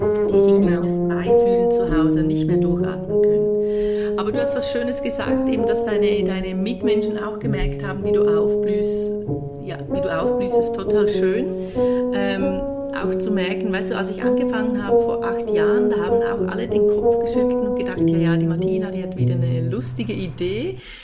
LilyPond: \new Staff \with { instrumentName = "tuba" } { \time 4/4 \tempo 4 = 97 gis8 g8 f4 ais4 dis4 | f8 fis8 gis2 cis'4~ | cis'8 c'8 ais8 gis8 fis4 gis4 | cis4 gis2 cis4 |
cis'8 b8 ais8 gis8 fis4 b4 | cis'4 fis2 b4 | ais4 gis4 ais8 fis8 gis8 ais8 | b4 e4 fis4 b,4 | }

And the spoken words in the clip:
die sich genau. nicht mehr frei fühlen zu Hause, nicht mehr durchatmen können. Aber du hast was Schönes gesagt, eben, dass deine, deine Mitmenschen auch gemerkt haben, wie du aufblühst. Ja, wie du aufblühst, ist total schön. Ähm, auch zu merken, weißt du, als ich angefangen habe vor acht Jahren, da haben auch alle den Kopf geschüttelt und gedacht, ja, ja, die Martina, die hat wieder eine lustige Idee,